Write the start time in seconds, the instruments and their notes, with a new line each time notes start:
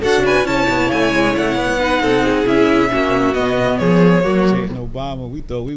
0.00 cello D4, viola F#4, violin A4 F#5
0.25 violin B4 G#5
0.45 cello C#4, viola E4, violin C#5 A5
0.69 cello B3
0.91 cello A3, violin G#5
1.13 cello G#3
1.36 cello A3, violin F#5
1.54 cello B3
1.79 viola D#4, violin B4
2.00 cello C4, violin A4
2.24 violin G#4
2.45 cello C#4, viola E4, violin E5
2.88 cello A#3, viola C#4, violin F#4
3.33 cello B3, viola B3, violin D#5
3.77 cello F3, violin G#4 C#5
4.23 cello F#3, viola A#3, violin F#4